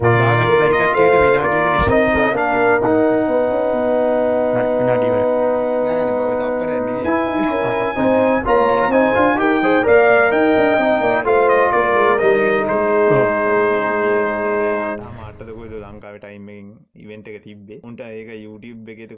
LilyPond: <<
  \new Staff \with { instrumentName = "trumpet" } { \time 4/4 \tempo 4 = 128 d''4. dis''8 f''4 d''4 | dis''4 f''4 fis''2~ | fis''1~ | fis''2. gis''4~ |
gis''2 ais''4 gis''4 | g''4 f''4 g''2 | f''8 dis''8 d''4 dis''4 c''4~ | c''1 | }
  \new Staff \with { instrumentName = "horn" } { \time 4/4 ais'2 c''4 ais'4~ | ais'8 a'8 ais'2 b'4~ | b'1~ | b'1 |
ais'4 c''4 cis''4 c''4 | ais'8 c''8 d''4 dis''4. d''8 | c''4 ais'2 gis'4~ | gis'1 | }
  \new Staff \with { instrumentName = "trombone" } { \time 4/4 f'1 | dis'4 d'4 dis'2~ | dis'1~ | dis'2. e'4~ |
e'4 dis'4 f'4 dis'8 f'8 | g'8 gis'8 ais'2 dis'4 | f'2 dis'2~ | dis'1 | }
  \new Staff \with { instrumentName = "tuba" } { \time 4/4 ais,4 ais4 a4 ais4 | c'4 ais4 dis'4 b8 cis'8 | b1~ | b2. e'8 dis'8 |
cis'4 c'4 ais4 c'8 d'8 | dis'4 ais4 dis'8 d'8 c'8 ais8 | a4 ais8 gis8 g4 gis4~ | gis1 | }
>>